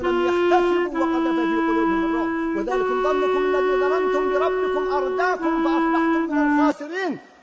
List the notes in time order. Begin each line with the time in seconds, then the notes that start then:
0.01 F4
0.91 E4
2.68 F#4
5.39 E4
6.28 D4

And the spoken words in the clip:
لم يحتسبوا وقذف في قلوبهم الرعب. وذلكم ظنكم الذي ظننتم بربكم أرداكم فأصبحتم من الخاسرين.